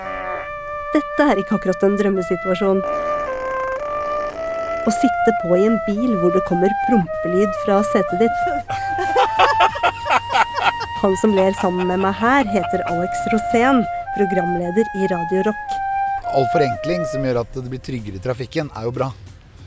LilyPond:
\new Staff \with { instrumentName = "flute" } { \time 4/4 \tempo 4 = 111 d''1 | e''4 d''4 c''4 d''4 | e''4 f''4 e''4 d''4 | g''4 dis''4 d''4 f''4 |
g''4 a''4 ais''2~ | ais''2. f''4~ | f''2 g''4 gis''4~ | gis''4 g''4 f''4 dis''4 | }